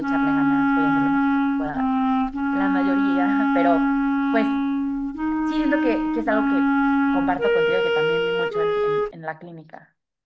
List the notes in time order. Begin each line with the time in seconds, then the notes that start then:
0.00 C#4
1.73 C4
2.33 C#4
5.15 D#4
6.24 C#4
7.38 A#4
8.51 G#4